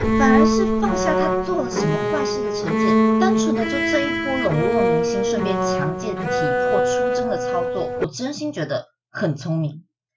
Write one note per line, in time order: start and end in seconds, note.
0.02 0.87 A3
0.87 1.76 F#3
1.78 2.68 G#3
2.69 3.58 A3
3.61 4.51 E4
4.51 5.39 A#3
5.39 6.23 F#3
6.23 8.02 B3